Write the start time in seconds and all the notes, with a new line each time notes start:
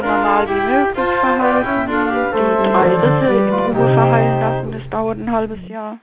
0.00 D4 F4 A#4 F5
0.24 A4
0.45 E4 G4 G5
0.94 F4 C5 A5
1.38 B3 D5 G5
1.63 C#4 E4 E5
1.86 D4 F4 A4 F5
2.10 G4 B4
2.31 A3 A4 C5 E5
2.56 G3
2.81 F3 D5
3.00 D3
3.26 G3 G4 B4
3.50 F4
3.73 C3 D#4 G4 C5